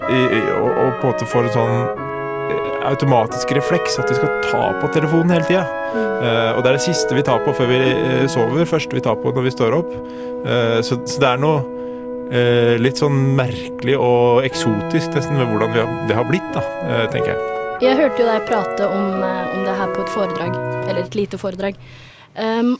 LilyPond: <<
  \new Staff \with { instrumentName = "trumpet" } { \time 4/4 \tempo 4 = 91 e''4 dis''2 cis''4~ | cis''4 dis''4 f''4 fis''4 | gis''4 fis''2 gis''4~ | gis''4 fis''2.~ |
fis''1~ | fis''2 gis''2~ | gis''2 fis''4 e''4~ | e''4 dis''4 cis''4 b'4 | }
  \new Staff \with { instrumentName = "horn" } { \time 4/4 dis''8 cis''4. c''4 gis'4~ | gis'8 ais'8 b'2 ais'4 | cis''2 b'2~ | b'1~ |
b'1~ | b'1~ | b'4 cis''2 b'4 | cis''4. b'4 ais'8 fis'4 | }
  \new Staff \with { instrumentName = "trombone" } { \time 4/4 e'8 gis'8 a'8 dis'8 gis'8 fis'8 e'4~ | e'4 fis'4 gis'4 cis'4 | e'2 dis'4 e'4~ | e'4 dis'2.~ |
dis'1~ | dis'2 e'2~ | e'2 fis'4 gis'4 | fis'2 e'4 dis'4 | }
  \new Staff \with { instrumentName = "tuba" } { \time 4/4 cis'4 fis4 gis4 cis4 | cis'4 b8 a8 gis4 fis4 | cis'4 a4 b8 a8 gis8 fis8 | e4 b2.~ |
b1~ | b2 e2 | e'8 dis'8 cis'8 b8 a4 gis4 | ais4 b4 fis4 b,4 | }
>>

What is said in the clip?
i, i, og, og på en måte får en sånn eh, automatisk refleks at vi skal ta på telefonen hele tida. Mm. Uh, og det er det siste vi tar på før vi uh, sover. Første vi tar på når vi står opp. Uh, så, så det er noe eh, litt sånn merkelig og eksotisk nesten ved hvordan vi har, det har blitt, da, tenker jeg. Jeg hørte jo deg prate om, om det her på et foredrag, eller et lite foredrag. Um,